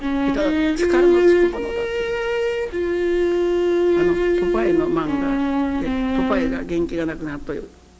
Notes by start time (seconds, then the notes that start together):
0.00 C#4
0.38 D#4
0.77 F4
1.53 A#4
2.71 F4
5.07 C#4
5.84 C4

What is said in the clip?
力のつくものだという。あのポパイの漫画でポパイが元気がなくなるという